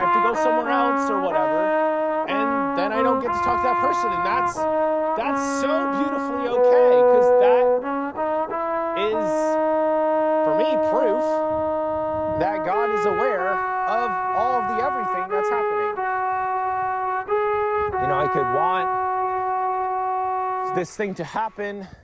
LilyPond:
\new Staff \with { instrumentName = "trombone" } { \time 4/4 \tempo 4 = 92 f'8 dis'8 cis'4 dis'4. cis'8~ | cis'8 c'8 f'2 dis'4 | cis'2 b2 | cis'8 dis'8 e'4 dis'2~ |
dis'2.~ dis'8 gis'8~ | gis'8 fis'2. gis'8~ | gis'8 fis'2 gis'4 fis'8~ | fis'1 | }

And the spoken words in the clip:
have to go somewhere else or whatever. And then I don't get to talk to that person and that's that's so beautifully okay cuz that is for me proof that God is aware of all of the everything that's happening. You know, I could want this thing to happen